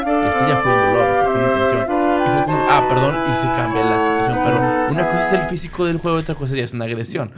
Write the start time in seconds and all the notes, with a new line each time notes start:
0.00 D4 A4 D5 F5
0.33 C4
0.62 B3 G4 G5
0.97 F5
1.24 C4 C5 E5
1.85 D4 F4 B4 F5
2.18 G5
2.46 D#4 F#4 C5 A5
2.79 B4
3.09 E4 G#5
3.69 A3 C#5 F#5
4.28 B3 D#4 B4
4.61 A4
4.91 E3 B3 G#4 E5